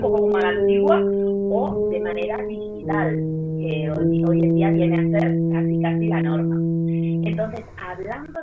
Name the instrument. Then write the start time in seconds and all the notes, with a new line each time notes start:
tuba
0.00 G#3
0.56 G3
1.69 G#3
2.82 D#3
3.96 E3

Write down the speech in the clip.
poco como a la antigua, o de manera digital, que hoy, en día viene a ser casi casi la norma. Entonces, hablando